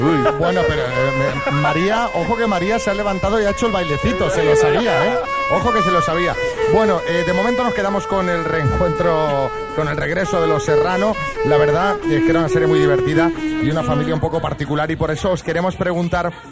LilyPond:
\new Staff \with { instrumentName = "viola" } { \time 4/4 \tempo 4 = 135 gis'4 ais'4 c''4 cis''4~ | cis''16 c''2.~ c''8 cis''16~ | cis''4.~ cis''16 a'4 b'4 cis''16~ | cis''8. d''4 cis''8 b'8 a'4 b'16~ |
b'4.~ b'16 a'2~ a'16~ | a'2. gis'4 | a'8 b'8 cis''8 a'4 gis'8 e'4 | fis'4. e'8 dis'4 b4 | }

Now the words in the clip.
Uy. Bueno, pero eh, me- María, ojo que María se ha levantado y ha hecho el bailecito, se lo sabía, ¿eh? Ojo que se lo sabía. Bueno, eh, de momento nos quedamos con el reencuentro, con el regreso de los Serrano. La verdad es que era una serie muy divertida y una familia un poco particular y por eso os queremos preguntar